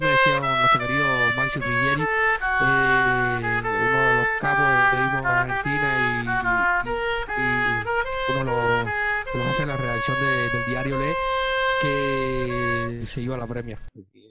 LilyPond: \new Staff \with { instrumentName = "oboe" } { \time 4/4 \tempo 4 = 149 c''4 e''4 d''2 | cis''4 a'4 fis'2~ | fis'8 gis'8 a'2 g'4~ | g'4 f'8 g'8 gis'4. fis'8 |
f'4 ais'4 gis'4. ais'8 | c''4 ais'4 gis'4 c''4 | cis''2. c''4~ | c''2. cis''4 | }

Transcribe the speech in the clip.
me decía nuestro querido Maxi Frigieri, eh, uno de los capos de periodismo de Argentina y, uno de los, de los jefes de la redacción del diario Le, que se iba a la Premier.